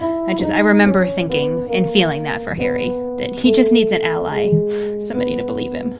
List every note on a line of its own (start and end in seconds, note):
0.00 0.41 E4
0.42 0.85 D#4
0.85 1.28 C#4
1.29 1.68 B3
1.68 2.53 A#3
2.58 3.44 B3
3.44 4.30 A3
4.30 5.14 G#3
5.14 5.98 B3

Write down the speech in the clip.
I just I remember thinking and feeling that for Harry that he just needs an ally, somebody to believe him.